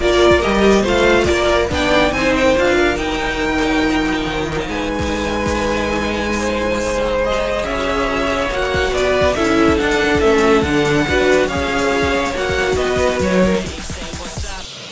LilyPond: <<
  \new Staff \with { instrumentName = "violin" } { \time 4/4 \tempo 4 = 141 d''4 dis''4 f''4 d''4 | g''4 gis''8 g''8 f''4 g''4~ | g''2. gis''4~ | gis''1~ |
gis''4 dis''4 e''2 | fis''4 d''4 e''4 fis''4 | e''4 fis''2 f''4~ | f''4 fis''4 dis''4 cis''4 | }
  \new Staff \with { instrumentName = "violin" } { \time 4/4 ais'2 c''4 ais'4 | d''4 c''4. ais'4.~ | ais'2. b'4~ | b'2. c''4~ |
c''2 cis''2~ | cis''4 b'4 a'2~ | a'2 b'4 cis''4~ | cis''2 b'4. ais'8 | }
  \new Staff \with { instrumentName = "viola" } { \time 4/4 f'4 g'4 f'2 | d'4 dis'4 f'4 dis'4~ | dis'1~ | dis'1~ |
dis'4 gis'2. | fis'2 e'4 d'4 | cis'4 d'4 fis'4 gis'4~ | gis'4 fis'2. | }
  \new Staff \with { instrumentName = "cello" } { \time 4/4 ais4 g4 a4 ais4 | b4 c'4 d'4 dis'4~ | dis'2 dis4 gis4~ | gis1~ |
gis2 cis'2 | ais4 b4 cis'4 d'4 | a4 d4 d'4 cis'4~ | cis'4 ais4 b4 fis4 | }
>>